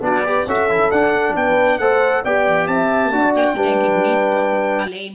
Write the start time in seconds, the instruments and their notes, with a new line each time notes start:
0.00 tuba B3, trombone D4, horn F#4, trumpet D5
0.24 trombone G4, horn B4
0.46 tuba C#4, trombone F#4, horn A4, trumpet E5
0.69 trombone E4
0.91 tuba D4, trombone D4, trumpet F#5
1.35 tuba B3, horn B4, trumpet G5
1.78 tuba A3, trombone A4, horn C5, trumpet F#5
2.23 tuba B3, trombone G4, horn D5, trumpet G5
2.67 tuba C4, horn E5, trumpet A5
3.11 tuba D4, trombone F#4, horn D5
3.35 trumpet G5
3.55 tuba G3, trombone D4, horn B4